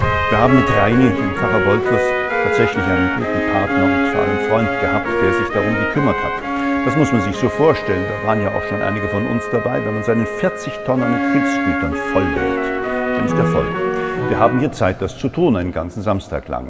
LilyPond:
<<
  \new Staff \with { instrumentName = "trumpet" } { \time 4/4 \tempo 4 = 131 dis''4 e''8 dis''8 cis''2 | dis''4 f''4 fis''4 dis''4 | f''4 fis''4 f''4 cis''4 | dis''4 fis''4 f''2 |
dis''1~ | dis''1 | f''2 gis''4 fis''8 e''8 | dis''4 cis''2 b'4 | }
  \new Staff \with { instrumentName = "trumpet" } { \time 4/4 c''4 cis''4 fis'8 gis'8 ais'4 | b'2 ais'4 gis'4~ | gis'2. ais'4 | gis'8 ais'8 c''4 cis''2 |
c''1~ | c''1 | cis''2 gis'4 fis'4~ | fis'4 gis'4 fis'2 | }
  \new Staff \with { instrumentName = "viola" } { \time 4/4 gis'2 cis'4 fis'4~ | fis'4 gis'4 cis'4 dis'4 | cis'4 gis4 cis'4 f'4 | dis'4 gis'2.~ |
gis'1~ | gis'1~ | gis'2 cis'2 | b4. ais16 gis16 ais4 dis'4 | }
  \new Staff \with { instrumentName = "double bass" } { \time 4/4 gis4 cis'8 b8 ais8 gis8 fis4 | b4 ais8 gis8 ais4 c'4 | cis'4 c'4 cis'4 ais4 | c'4 gis4 cis'2 |
gis1~ | gis1 | cis'2. ais4 | b4 e4 fis4 b,4 | }
>>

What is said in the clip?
Wir haben mit Reini, dem Pfarrer Boltrus, tatsächlich einen guten Partner und vor allem Freund gehabt, der sich darum gekümmert hat. Das muss man sich so vorstellen. Da waren ja auch schon einige von uns dabei. Wenn man seinen 40-Tonner mit Hilfsgütern volllädt, dann ist er voll. Wir haben hier Zeit, das zu tun, einen ganzen Samstag lang.